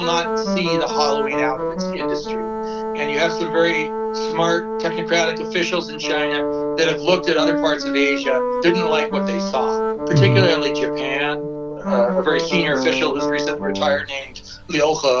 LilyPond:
\new Staff \with { instrumentName = "bassoon" } { \time 4/4 \tempo 4 = 137 b8 a8 g8 e8 a4 d8 e8 | fis8 d8 a2.~ | a1~ | a4.~ a16 d2~ d16~ |
d8. d'4 cis'4 b4 a16~ | a8. g4 a4 d4~ d16~ | d2. g8 fis8 | e8 d8 c4 d4 g,4 | }